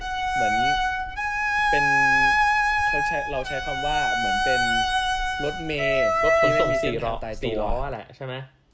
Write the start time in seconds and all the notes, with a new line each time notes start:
0.00 F#5
1.15 G#5
3.43 F#5
5.77 E5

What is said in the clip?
เหมือนเป็นเขาใช้เราใช้คำว่าเหมือนเป็นรถเมย์รถขนที่ไม่ส่งมีเส้สี่นล้ทาองตายตัสี่วล้อแหละใช่ไหม